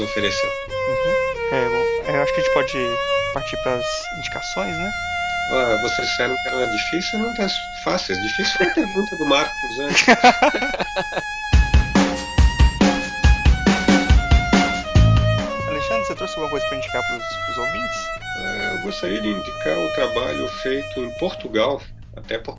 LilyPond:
\new Staff \with { instrumentName = "violin" } { \time 4/4 \tempo 4 = 89 cis''4 c''4 ais'4 c''4 | cis''4 dis''4 f''2~ | f''1 | g''4 gis''2 f''8 fis''8 |
gis''2 ais''4 gis''4 | fis''4 f''4 dis''4 cis''4 | dis''4 f''8 e''4. fis''4 | dis''1 | }